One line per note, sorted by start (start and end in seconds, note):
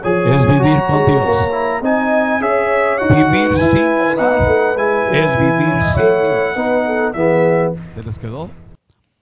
0.00 0.58 F3
0.00 0.58 G#4
0.00 1.78 C#5
0.00 0.63 G#5
0.58 0.88 F#3
0.58 1.48 F#4
0.58 1.82 A#5
0.92 1.22 G#3
1.24 1.81 A#3
1.51 1.81 E4
1.81 2.40 C4
1.81 2.40 D#4
1.81 2.41 D#5
1.81 2.42 G#5
2.40 3.00 C#4
2.40 2.99 G#4
2.40 3.30 C#5
2.40 2.98 E5
2.98 3.59 D#4
2.98 3.58 F#4
2.98 3.56 F#5
3.30 5.64 B4
3.56 4.19 E4
3.56 4.16 E4
3.56 4.15 G#5
4.16 4.46 B3
4.16 4.76 D#4
4.16 4.77 F#5
4.46 4.75 A3
4.75 5.05 G#3
4.75 6.55 E4
4.75 5.96 G#5
5.09 5.36 F#3
5.36 5.96 E3
5.64 5.79 C#5
5.80 5.94 D#5
5.94 6.55 A3
5.94 6.53 C#5
5.94 7.12 F#5
6.55 7.15 B3
6.55 7.14 D#4
6.55 6.85 B4
6.85 7.15 A4
7.12 7.74 E3
7.12 7.74 B3
7.12 7.75 G#4
7.12 7.72 E5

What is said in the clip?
es vivir con Dios. Vivir sin orar es vivir sin Dios. ¿Se les quedó?